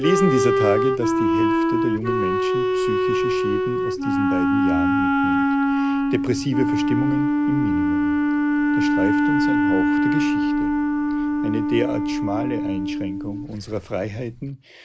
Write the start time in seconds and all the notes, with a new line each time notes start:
0.00 G4
0.98 E4
2.01 F#4
3.97 C#4
6.48 D4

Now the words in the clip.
lesen dieser Tage, dass die Hälfte der jungen Menschen psychische Schäden aus diesen beiden Jahren mitnimmt. Depressive Verstimmungen im Minimum. Da streift uns ein Hauch der Geschichte. Eine derart schmale Einschränkung unserer Freiheiten,